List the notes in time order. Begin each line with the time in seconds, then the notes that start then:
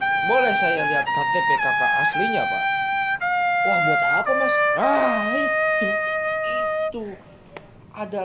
0.00 G5
0.77 G#5
1.05 A#5
1.58 G#5
2.12 G5
3.20 F5
4.25 D5
4.81 D#5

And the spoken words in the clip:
boleh saya lihat KTP kakak aslinya, Pak? Wah, buat apa, Mas? Ah, itu. Itu. Ada